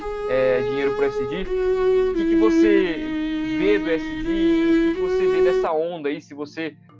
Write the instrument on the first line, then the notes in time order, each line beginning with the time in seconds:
viola
0.00 G#4
1.46 F#4
2.14 E4
2.84 D#4
4.24 E4
4.94 F#4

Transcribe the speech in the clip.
é, dinheiro para o SG. O que, que você vê do SG e o que, que você vê dessa onda aí, se você